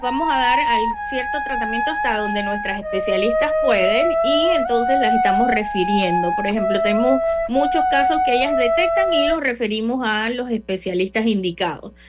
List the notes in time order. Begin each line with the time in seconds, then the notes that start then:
0.00 A#5
0.92 G#5
2.81 D#5
3.73 E5
4.64 F#5
5.59 G#5
6.55 E5
7.50 F#5
8.43 E5